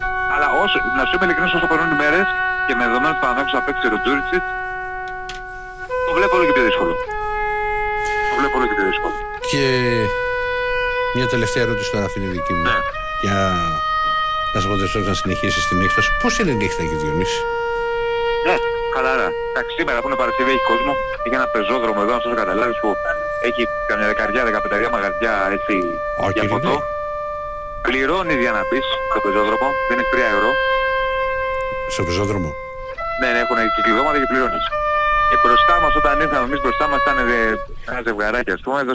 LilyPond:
\new Staff \with { instrumentName = "oboe" } { \time 4/4 \tempo 4 = 51 fis'1~ | fis'4 b'4 gis'2 | b'2~ b'8 cis''8 dis''4~ | dis''4 d''4 ais'2~ |
ais'4 c''4 d''2~ | d''1 | c''1 | e''4. d''4. cis''4 | }